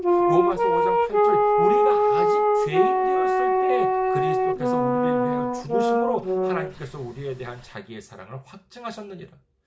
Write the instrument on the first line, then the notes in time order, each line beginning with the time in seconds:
saxophone
0.00 F4
0.55 A#4
1.08 G#4
2.68 F#4
4.55 B3
5.66 A#3
6.19 F#3